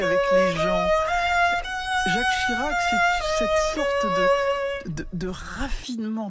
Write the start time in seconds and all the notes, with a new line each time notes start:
0.00 C#5
0.56 D#5
1.07 F5
1.64 F#5
2.69 F5
3.20 D#5
3.76 C#5